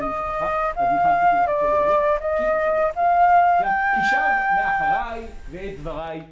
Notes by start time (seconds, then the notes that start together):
0.00 D#5
0.75 F5
1.46 D5
2.20 D#5
2.95 F5
3.63 G5